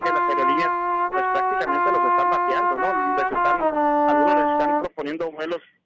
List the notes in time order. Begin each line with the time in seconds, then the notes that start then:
0.02 F4
1.12 F#4
1.67 F4
2.77 F#4
3.34 F4
3.59 D#4
3.73 D4